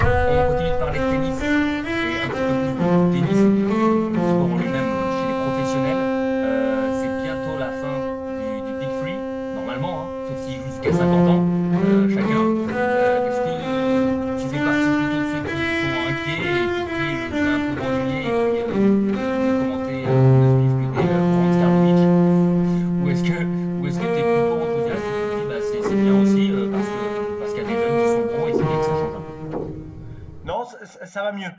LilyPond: \new Staff \with { instrumentName = "double bass" } { \time 4/4 \tempo 4 = 65 b4 c'8 d'8 e'8 c'8 f8 g8 | a8 f8 c'2.~ | c'2.~ c'8. f16~ | f8. g8 a8 b4 c'4 d'16~ |
d'8. e'4 f'8 e'8 d'8 c'8 ais16~ | ais16 g8 c'4 c4 f4~ f16~ | f2 ais4 gis4 | g4 gis4 ais4 dis4 | }